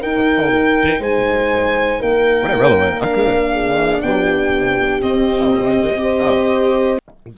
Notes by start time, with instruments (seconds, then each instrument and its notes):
0.00 viola D#4, tuba D#4, horn A#4, violin G5
0.99 tuba G#3, horn C5, violin G#5
1.99 tuba A#3, horn A#4, violin G5
3.01 viola D4, violin F5
3.51 horn G#4
4.01 tuba B3, horn G4, violin G5
5.01 viola C4, tuba C4, violin D#5
5.97 viola G4, horn C5